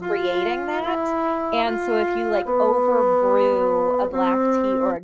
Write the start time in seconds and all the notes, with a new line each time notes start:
0.00 F4
0.84 E4
1.66 F4
2.45 B3
4.11 C4